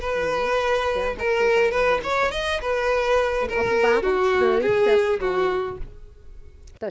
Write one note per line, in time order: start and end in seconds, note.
0.00 1.15 B4
1.19 1.71 A#4
1.71 2.00 B4
2.03 2.31 C#5
2.31 2.60 D#5
2.61 3.47 B4
3.49 4.02 A#4
4.02 4.60 F#4
4.62 5.19 G#4
5.19 5.77 F#4